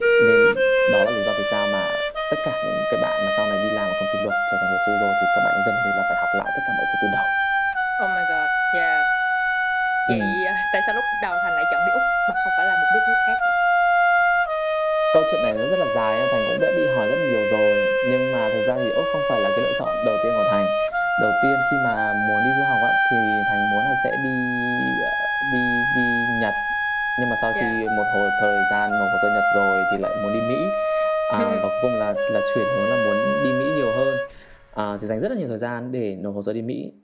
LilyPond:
\new Staff \with { instrumentName = "clarinet" } { \time 4/4 \tempo 4 = 56 ais'8 c''8 d''4 dis''2 | f''2 g''4~ g''16 fis''8.~ | fis''4. gis''4 f''4 fis''8~ | fis''8 f''4 dis''4 cis''4 c''8~ |
c''4. cis''4 dis''4 f''8~ | f''8 g''2 gis''4.~ | gis''2 fis''4 f''4 | dis''2 cis''2 | }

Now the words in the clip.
nên đó là lý do vì sao mà tất cả những cái bạn mà sau này đi làm ở công ty luật trở thành luật sư rồi thì các bạn ấy gần như là phải học lại tất cả mọi thứ từ đầu. Oh my god yeah. Vậy ừ. tại sao lúc đầu thành lại chọn đi úc mà không phải là một nước nước khác vậy? Câu chuyện này nó rất là dài thành cũng đã bị hỏi rất nhiều rồi. Nhưng mà thực ra thì úc không phải là cái lựa chọn đầu tiên của thành. Đầu tiên khi mà muốn đi du học á, thì thành muốn là sẽ đi ờ, đi đi nhật nhưng mà sau yeah. khi một hồi thời gian nộp hồ sơ nhật rồi thì lại muốn đi mỹ. À, ừ. và cuối cùng là là chuyển hướng là muốn đi mỹ nhiều hơn. À, thì dành rất là nhiều thời gian để nộp hồ sơ đi mỹ.